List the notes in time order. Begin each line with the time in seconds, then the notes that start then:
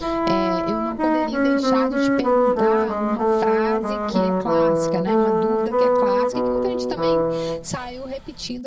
0.00 E4
0.98 D#4
1.31 C#4
1.61 C4
1.90 C#4
2.23 B3
2.54 A3
2.87 G#3
3.17 A3
3.82 G#3
4.12 F#3
4.44 E3
5.05 A3
5.70 B3
6.30 B2
6.95 E3